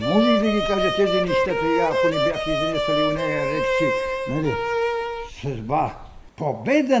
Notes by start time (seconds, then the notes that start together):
0.00 D5
0.42 D#5
1.05 D5
1.26 C5
1.49 A#4
1.91 C5
2.11 D5
2.33 D#5
2.74 D5
3.16 C5
4.44 A#4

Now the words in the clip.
можех да ги кажа тези неща, ако не бях изнесали у нея рекции, нали, съдба, победа